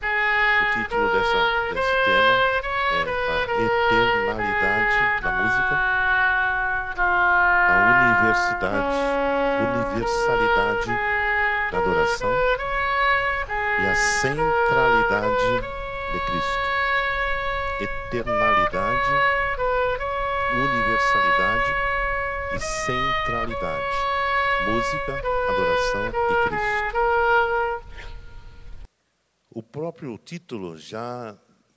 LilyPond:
\new Staff \with { instrumentName = "oboe" } { \time 4/4 \tempo 4 = 69 gis'4 ais'4 c''4 cis''8 b'8 | ais'4 gis'4 fis'2 | f'2 cis'4. ais'8~ | ais'8 gis'4 ais'8 b'8 cis''4 gis'8~ |
gis'8 ais'4 b'8 cis''2~ | cis''4 d''8 cis''4 b'8 cis''4~ | cis''2 dis''4 cis''4~ | cis''4 b'4 ais'8 gis'8 ais'4 | }